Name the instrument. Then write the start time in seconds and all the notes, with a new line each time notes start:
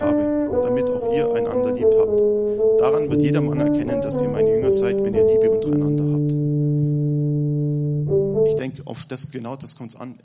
tuba
0.00 D4
0.52 B3
1.01 A#3
1.52 B3
1.80 A3
2.06 G#3
2.57 A3
3.09 D3
3.56 D4
3.86 C#4
4.12 B3
4.35 A3
4.61 G3
5.13 A3
5.63 D3
8.09 G3
8.34 A3